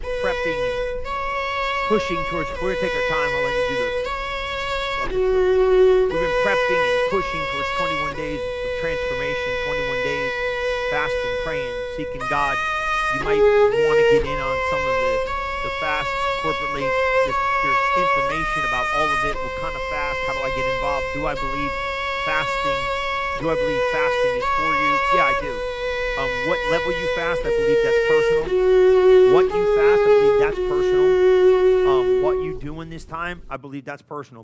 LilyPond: \new Staff \with { instrumentName = "viola" } { \time 4/4 \tempo 4 = 59 b'4 cis''4. b'4. | cis''4 fis'4 b'4 cis''4 | b'1 | dis''4 gis'8 ais'8 c''4 cis''4~ |
cis''8 c''8 cis''4 dis''4 c''4~ | c''4 cis''2 b'4 | cis''4 b'2 ais'4 | fis'4 gis'4 fis'2 | }